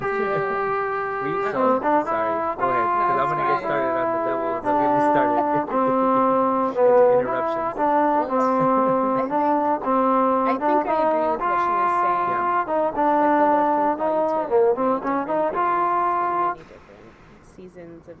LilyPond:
\new Staff \with { instrumentName = "trombone" } { \time 4/4 \tempo 4 = 116 g'2. c'8 d'8 | e'4 f'2 e'4~ | e'4 d'2 c'4~ | c'4 b4 e'4 d'4 |
c'2 d'4 c'4~ | c'8 d'8 dis'4 f'2~ | f'8 dis'8 d'2 dis'4 | ais8 c'8 cis'8 dis'8 f'2 | }